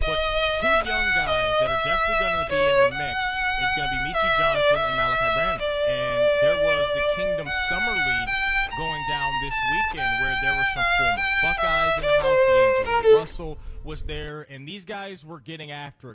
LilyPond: \new Staff \with { instrumentName = "violin" } { \time 4/4 \tempo 4 = 145 dis''4. e''8 fis''4 dis''4 | e''2 cis''4 fis''4~ | fis''2 e''4 d''8 e''8~ | e''4. d''2~ d''8~ |
d''2 fis''2 | g''4 ais''2 a''4 | g''2 f''4 g''4 | e''4 d''8 c''4. ais'8 a'8 | }